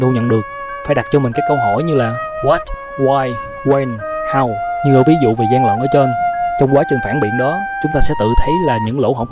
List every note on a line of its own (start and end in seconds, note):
0.00 1.31 C#5
1.33 1.76 F5
1.76 2.65 D#5
2.66 3.99 C#5
3.99 4.43 D#5
4.45 5.34 F5
5.36 5.76 G5
5.76 6.65 F5
6.66 8.09 G5
8.09 8.87 A#5